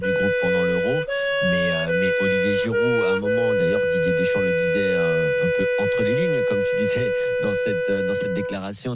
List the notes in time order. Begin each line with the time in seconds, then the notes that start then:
0.01 B4
1.07 C#5
1.87 B4
2.70 A#4
3.21 B4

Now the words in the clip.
du groupe pendant l'Euro, mais euh, mais Olivier Giroud, à un moment, d'ailleurs Didier Deschamps le disait euh, un peu entre les lignes, comme tu disais dans cette dans cette déclaration